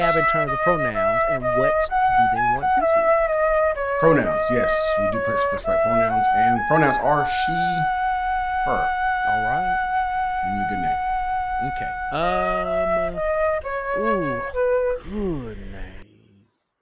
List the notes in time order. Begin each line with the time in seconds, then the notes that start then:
0.00 E5
0.46 D#5
0.93 E5
1.41 D#5
1.88 F#5
2.35 G#5
2.60 F#5
2.80 E5
3.27 D#5
3.75 C#5
4.22 D#5
5.12 C#5
5.64 E5
6.09 F#5
6.55 G#5
7.03 F#5
12.19 D#5
12.63 E5
13.13 D#5
13.63 C#5
14.53 B4